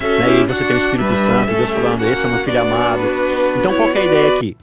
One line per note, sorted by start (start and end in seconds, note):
0.00 0.48 C#4
0.00 0.24 F#4
0.00 0.24 A4
0.00 0.46 E5
0.24 0.48 E4
0.24 0.48 G4
0.48 1.47 D4
0.48 0.98 D4
0.48 0.98 F#4
0.48 0.97 F#5
0.97 1.48 G3
0.97 1.46 B4
0.97 1.95 E5
1.46 1.97 A3
1.46 2.45 C#4
1.46 1.71 A4
1.72 1.97 G4
1.97 2.45 A#3
1.97 3.94 F#4
1.97 2.46 F#5
2.45 4.41 B3
2.45 3.69 D4
2.45 2.95 D5
2.98 3.68 B4
3.68 3.93 E4
3.68 3.93 C#5
3.93 4.41 F#4
3.93 4.41 B4
3.93 4.41 D5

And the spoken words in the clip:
Né? E aí você tem o Espírito Santo e Deus falando, esse é o meu filho amado. Então qual é a ideia aqui?